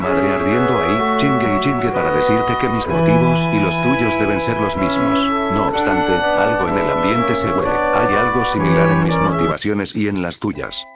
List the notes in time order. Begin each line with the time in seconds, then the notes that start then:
0.00 C#4 G#4 C#5 E5
0.50 B3
0.97 A3 F#4
1.43 F#3
1.91 B3 B4 D#5
2.86 E3 E4 G#5
3.84 E4
4.76 C#4 E5
5.28 A4
5.71 D4 F#5
6.19 B3 D5
6.66 G#3 B4 E5
7.12 A#3 C#4 C#5
7.63 B3 D4 D5
8.09 F#4 B4
8.57 E3 G4 C#5
9.06 C#4 A#4 D5
9.29 G#4 E5